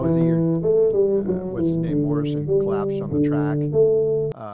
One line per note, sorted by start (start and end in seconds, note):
0.01 0.62 E3
0.62 0.92 A3
0.92 1.23 G3
1.26 1.56 F#3
1.56 1.87 E3
1.87 2.47 D3
2.47 3.08 G3
3.10 3.72 D3
3.72 4.32 A3